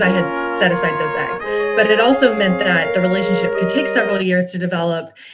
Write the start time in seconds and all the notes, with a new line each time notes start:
0.00 A#3 C#4 F4 A#4
0.68 F4 A#4 C#5
1.39 G#3 G#4 C5 D#5
1.58 C#5
1.73 C5
2.10 C#4 C#5 F5
2.47 C4
2.80 A#3 A#4
3.18 G#3
3.51 G3 D#5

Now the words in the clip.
I had set aside those eggs. But it also meant that the relationship could take several years to develop